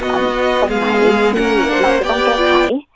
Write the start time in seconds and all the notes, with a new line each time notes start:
0.00 B3 F#4 D#5
0.68 G#3 G#4 F5
1.33 A#3 C#4 A#4 F#5
1.67 D4 C5
1.83 C#4
2.02 B3 G4 D5 G5
2.37 F4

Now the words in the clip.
ตรงไหนที่เราจะต้องแก้ไข